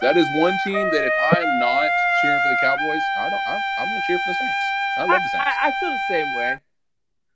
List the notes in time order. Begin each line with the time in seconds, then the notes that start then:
0.00 G5
0.73 D#5
1.40 F5
2.77 G5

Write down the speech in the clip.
That is one team that if I am not cheering for the Cowboys, I don't. I, I'm going to cheer for the Saints. I love the Saints. I, I feel the same way.